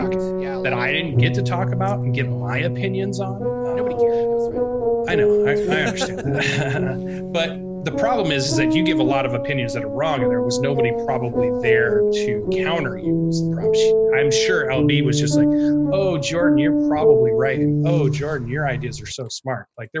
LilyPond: \new Staff \with { instrumentName = "tuba" } { \time 4/4 \tempo 4 = 106 fis2 b,2~ | b,2 b4 ais4 | b8 ais8 gis4 fis4 cis4 | fis2 cis'4 dis'4 |
cis'2 b4 ais4 | b8 a8 gis4 fis4 e4 | a2 d4 d'4 | cis'4 d'4 a4 d4 | }